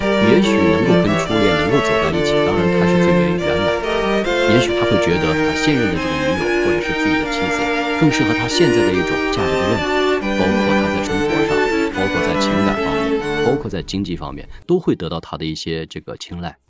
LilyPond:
<<
  \new Staff \with { instrumentName = "violin" } { \time 4/4 \tempo 4 = 141 d''4 cis''4 d''8 e''8 f''4 | e''4 d''4 c''2 | d''4 dis''4 f''4 d''4 | g''2 gis''2 |
g''4 f''2 g''4 | ais''4 g''4 a''2 | g''2 fis''8 g''8 a''4 | fis''4 e''2 fis''4 | }
  \new Staff \with { instrumentName = "violin" } { \time 4/4 ais'4 a'4. cis''8 d''4 | cis''4 a'2. | ais'2 c''4 ais'4~ | ais'2 c''4 ais'4~ |
ais'1~ | ais'2 dis''4 d''4 | b'2 a'2 | b'2 a'2 | }
  \new Staff \with { instrumentName = "viola" } { \time 4/4 g'8 f'8 e'4 f'8 g'8 a'4~ | a'8. g'16 f'2.~ | f'4 g'4 f'2 | dis'2. f'4 |
dis'4 d'2 dis'4 | f'4 g'2 fis'4 | d'2~ d'8 e'8 fis'8 e'8 | d'2 cis'4 a4 | }
  \new Staff \with { instrumentName = "cello" } { \time 4/4 g2 f8 e8 d8 d'8 | a4 d4 f2 | ais4 a8 g8 a4 ais4 | dis4 dis'8 d'8 c'4 d'4 |
dis'4 ais2 dis'4 | d'4 dis'4 c'4 d'4 | g2 d4 d'8 cis'8 | b8 a8 g4 a4 d4 | }
>>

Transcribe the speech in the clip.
也许能够跟初恋能够走在一起，当然他是最为圆满的。也许他会觉得啊，现任的这个女友或者是自己的妻子更适合他现在的一种价值的认同，包括他在生活上，包括在情感方面，包括在经济方面，都会得到他的一些这个青睐。